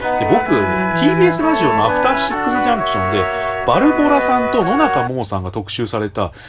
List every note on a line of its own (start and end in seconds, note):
0.00 0.22 B3
0.00 0.44 D#4
0.00 1.38 B4
0.00 0.45 F#5
0.22 0.45 A3
0.44 0.67 G#3
0.44 1.82 E4
0.44 1.37 G#5
0.67 0.90 F#3
0.92 1.38 E3
1.39 1.84 A3
1.39 1.85 C#5
1.39 1.88 A5
1.84 2.07 B3
1.84 2.08 D4
1.84 2.29 B4
1.84 2.33 G#5
2.07 2.30 C#4
2.07 2.30 E4
2.29 2.77 D4
2.29 5.07 F#4
2.29 2.52 A4
2.29 2.75 F#5
2.54 2.77 B4
2.75 3.68 A#3
2.75 3.70 C#5
2.75 3.67 E5
3.68 4.60 B3
3.68 4.62 B4
3.68 4.62 D#5
4.62 5.08 A#3
4.62 5.08 C#5
4.62 5.08 F#5